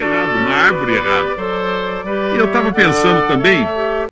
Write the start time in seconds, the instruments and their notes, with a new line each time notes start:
0.00 bassoon D4, clarinet F#4, oboe A4, flute D5
0.33 bassoon C#4
0.67 bassoon B3, oboe B4
1.02 clarinet G4
1.37 bassoon F#3, clarinet A4, oboe C5
2.03 bassoon G3, clarinet G4, oboe B4
2.38 oboe C#5, flute E5
2.71 bassoon D3, clarinet A4, oboe D5, flute F#5
3.38 bassoon A3, oboe C#5, flute E5
3.75 clarinet G4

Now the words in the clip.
errado, uma árvore errada. E eu estava pensando também